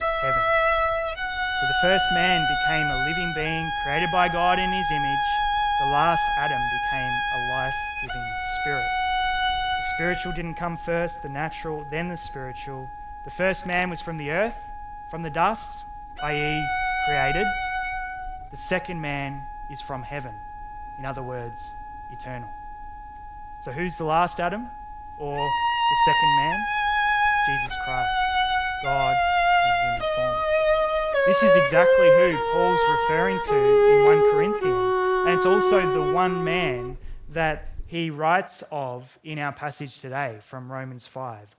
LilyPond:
\new Staff \with { instrumentName = "violin" } { \time 4/4 \tempo 4 = 52 e''4 fis''2 gis''4~ | gis''2. fis''4~ | fis''4 gis''2.~ | gis''2 fis''2 |
gis''1~ | gis''2 ais''4 gis''4 | fis''4 f''4 dis''4 cis''8 c''8 | ais'4 gis'4 fis'2 | }